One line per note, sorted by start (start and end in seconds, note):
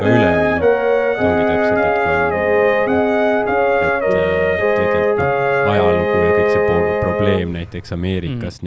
0.00 0.60 C4
0.00 0.57 G#4
0.00 0.57 D#5
0.00 0.61 G#5
0.57 1.17 A#3
0.57 1.17 A#4
0.57 1.14 C#5
0.57 1.75 F#5
1.14 1.76 C4
1.14 4.01 G#4
1.14 2.00 D#5
1.75 2.32 C#4
1.75 2.30 F5
2.04 2.32 C#5
2.30 2.86 G#3
2.30 2.89 C5
2.30 2.87 D#5
2.86 3.43 C4
2.86 3.46 D#5
2.86 3.44 F#5
3.46 4.05 C#4
3.46 4.59 C#5
3.46 4.00 F5
4.00 4.61 F#3
4.00 4.58 A#4
4.00 5.15 D#5
4.58 5.18 G#3
4.58 7.44 G#4
4.58 5.16 C5
5.16 5.75 C#3
5.16 5.74 C#5
5.16 5.71 F5
5.71 7.47 G#3
5.71 7.45 C5
5.71 7.42 D#5